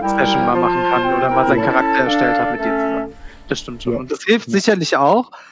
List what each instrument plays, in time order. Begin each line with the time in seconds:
0.00 bassoon G3, clarinet E4, oboe A#4, flute G5
0.51 bassoon F3, clarinet F4, oboe C5, flute A5
1.03 bassoon C4, flute G5
1.29 clarinet E4, oboe A#4
1.55 bassoon C#4, oboe A4, flute A5
2.05 bassoon D4, clarinet D4, flute F5
2.56 bassoon A3, clarinet C#4, flute E5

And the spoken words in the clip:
Session ja. mal machen kann oder mal seinen ja. Charakter erstellt hat mit dir zusammen. Das stimmt schon. Und das hilft sicherlich auch.